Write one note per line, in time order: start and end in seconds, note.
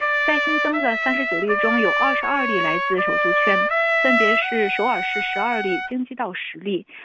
0.00 0.72 D5
0.72 1.46 E5
1.48 2.21 D5
2.21 2.95 C#5
2.97 3.70 D5
3.70 4.41 E5
4.41 5.90 F#5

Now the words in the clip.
在新增的三十九例中，有二十二例来自首都圈，分别是首尔市十二例、京畿道十例。